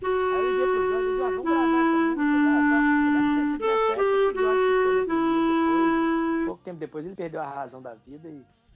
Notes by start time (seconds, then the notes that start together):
0.02 F#4
1.43 E4
2.15 D4
3.59 A4
3.96 G4
4.34 F#4
5.06 E4